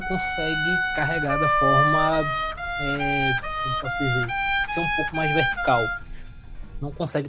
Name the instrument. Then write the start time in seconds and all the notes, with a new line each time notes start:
oboe
0.00 F#5
1.28 D5
2.11 D#5
2.56 F5
2.98 G5
3.42 D#5
3.84 F5
4.28 G5
4.67 G#5
5.14 G5
5.56 F5